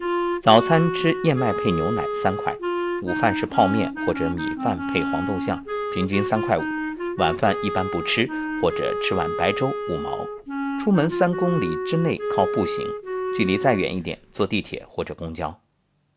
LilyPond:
\new Staff \with { instrumentName = "clarinet" } { \time 4/4 \tempo 4 = 138 f'4 fis'2 gis'4~ | gis'2 f'4 dis'4 | cis'4 dis'8 cis'8 dis'8 c'8 cis'4~ | cis'4 gis'4 fis'8 f'8 dis'4 |
f'8 fis'8 gis'2 dis'4 | gis'1 | cis'4 dis'8 f'8 fis'2 | gis'2 fis'2 | }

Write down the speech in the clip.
早餐吃燕麦配牛奶三块，午饭是泡面或者米饭配黄豆酱，平均三块五。晚饭一般不吃，或者吃碗白粥五毛。出门三公里之内靠步行，距离再远一点坐地铁或者公交。